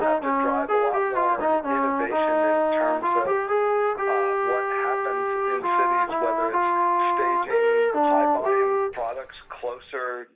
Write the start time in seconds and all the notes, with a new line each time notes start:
0.00 D#4
0.21 C#4
0.68 G#4
0.92 G4
1.15 F4
1.40 D#4
1.63 C#4
2.11 D#4
3.02 F4
3.26 G4
3.49 G#4
3.98 G4
5.62 F4
6.09 E4
6.53 F4
7.49 A#4
7.93 D4
8.45 G4